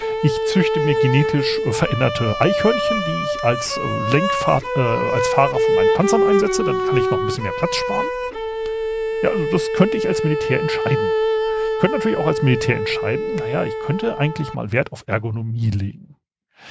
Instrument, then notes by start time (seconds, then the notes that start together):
violin
0.00 A4
1.83 D5
3.68 C#5
4.63 B4
5.53 A4
6.01 G4
6.45 F#4
7.39 B4
8.33 A4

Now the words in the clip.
ich züchte mir genetisch äh, veränderte Eichhörnchen, die ich als äh, Lenkfahrt, äh, als Fahrer von meinen Panzern einsetze. Dann kann ich noch ein bisschen mehr Platz sparen. Ja, also das könnte ich als Militär entscheiden. Könnte natürlich auch als Militär entscheiden, naja, ich könnte eigentlich mal Wert auf Ergonomie legen.